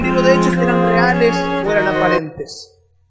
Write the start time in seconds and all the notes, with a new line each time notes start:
0.00 F3 G#3 C4 F4
0.55 C4 F4 G#4
1.09 C#4 G#4 C#5
1.64 D#3 F#4 A#4 D#5
1.93 C5